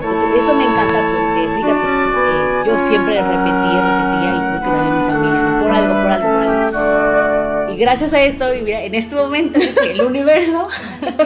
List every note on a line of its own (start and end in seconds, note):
0.00 1.59 A3
0.00 1.59 E4
0.00 1.58 C#5
0.00 2.12 A5
1.59 1.82 D4
1.59 2.64 F#4
1.59 2.65 D5
1.82 2.08 C#4
2.13 2.64 B3
2.13 3.13 G#5
2.64 3.17 C#4
2.64 3.16 F4
2.64 3.16 C#5
3.13 4.61 F#3
3.13 4.61 C#4
3.13 4.60 A#4
3.13 5.63 F#5
4.60 5.11 B3
4.60 6.19 D4
4.60 5.12 B4
5.11 5.63 A3
5.11 5.64 F#4
5.65 6.19 G3
5.65 6.18 B4
5.65 6.71 E5
6.19 6.73 A3
6.19 6.70 C#4
6.19 6.46 A4
6.46 6.71 G4
6.70 7.79 D3
6.70 7.75 A3
6.70 7.76 F#4
6.70 7.78 D5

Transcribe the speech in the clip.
Entonces, esto me encanta porque, fíjate, eh, yo siempre repetía, repetía y creo que también mi familia, ¿no? Por algo, por algo, por algo. Y gracias a esto, en este momento, el universo,